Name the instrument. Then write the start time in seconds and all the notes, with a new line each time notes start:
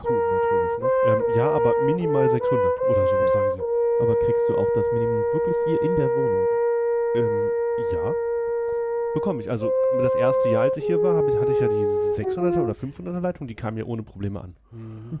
horn
0.04 A#4
0.81 C5
1.19 A#4
2.00 A4
2.40 B4
2.77 C5
3.59 A#4
9.59 C5
10.79 G#4
12.22 F#4
12.36 F4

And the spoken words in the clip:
zu natürlich, ne? Ähm, ja, aber minimal 600 oder sowas, Okay. sagen sie. Aber kriegst du auch das Minimum wirklich hier in der Wohnung? Ähm, ja. Bekomme ich. Also das erste Jahr, als ich hier war, ich, hatte ich ja die 600er oder 500er Leitung, die kam ja ohne Probleme an.